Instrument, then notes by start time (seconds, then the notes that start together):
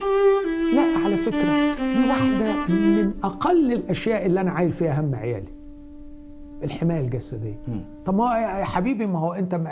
viola
0.01 G4
0.44 E4
1.31 D4
1.77 C4
2.45 D4
2.68 E4
3.12 D4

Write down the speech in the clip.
لا على فكرة دي واحدة من أقل الأشياء اللي أنا عايل فيها هم عيالي. الحماية الجسدية. طب ما هو يا حبيبي ما هو أنت